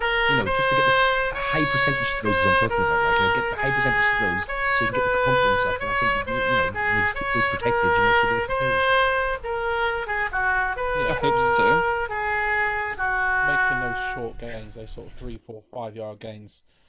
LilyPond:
\new Staff \with { instrumentName = "oboe" } { \time 4/4 \tempo 4 = 134 ais'4 c''2 cis''4~ | cis''4 c''4 ais'2 | gis'2 cis''4 b'4~ | b'4 cis''4 c''4 gis'4 |
cis''4 ais'2 c''4~ | c''4 ais'4. gis'8 fis'4 | b'4 ais'2 gis'4~ | gis'4 fis'2. | }